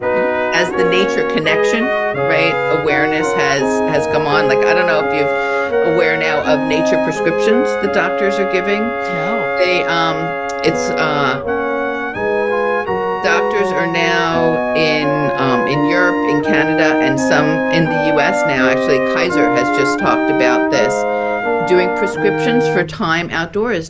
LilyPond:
<<
  \new Staff \with { instrumentName = "trumpet" } { \time 4/4 \tempo 4 = 84 b'4 cis''4 dis''4 f''4 | fis''4 gis''2 f''4 | fis''4 gis''4. fis''8 f''4~ | f''1 |
fis''4 gis''4 ais''2 | gis''2 ais''4 g''4 | gis''4 g''8 f''8 dis''4 f''4 | g''4 f''2 g''4 | }
  \new Staff \with { instrumentName = "horn" } { \time 4/4 fis'2 b'8 dis''8 cis''8 b'8 | ais'4 gis'8 ais'8 c''4 cis''4~ | cis''4 dis''4 c''4 cis''4~ | cis''1~ |
cis''4 b'4 ais'8 b'8 cis''8 ais'8 | dis''4 cis''8 b'8 ais'2 | c''4 d''4 c''4 ais'8 gis'8 | g'4 c''4 ais'2 | }
  \new Staff \with { instrumentName = "trombone" } { \time 4/4 dis'4 cis'4 gis'8 fis'8 gis'4 | fis'8 f'8 dis'4 gis'2 | ais'4 dis'4 gis'2~ | gis'1 |
cis'4 dis'8 f'8 fis'2~ | fis'4 f'2 dis'4~ | dis'4 d'4 g'4 f'4 | dis'2 d'4 ais4 | }
  \new Staff \with { instrumentName = "tuba" } { \time 4/4 b4 ais4 gis4 cis4 | dis'8 cis'8 c'8 ais8 gis4 cis'4 | ais4 c'4 gis4 cis'4~ | cis'2. b4 |
ais4 gis4 fis8 gis8 fis4 | b4 cis'4 d'4 dis'4 | c'4 b4 c'4 d'4 | dis'4 gis4 ais4 dis4 | }
>>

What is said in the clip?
hmm. as the nature connection, right, awareness has has come on. Like I don't know if you've aware now of nature prescriptions that doctors are giving. No. They um it's uh doctors are now in um, in Europe, in Canada, and some in the U.S. now. Actually, Kaiser has just talked about this, doing prescriptions for time outdoors